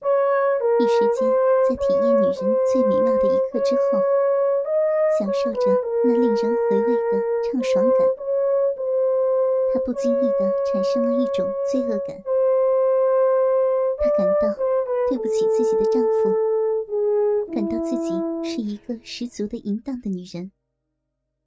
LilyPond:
\new Staff \with { instrumentName = "horn" } { \time 4/4 \tempo 4 = 103 cis''4 ais'4 c''4 cis''4 | c''2 cis''2 | dis''4 cis''8 b'8 ais'2~ | ais'4 c''4 cis''4 c''4~ |
c''4 cis''2.~ | cis''4 c''2. | d''4 c''8 b'8 a'2~ | a'4 gis'4 e'2 | }